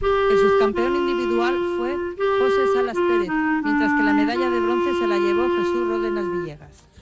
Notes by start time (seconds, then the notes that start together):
0.01 G4
0.72 F4
2.17 G4
2.92 F4
3.25 D#4
3.61 D4
4.32 F4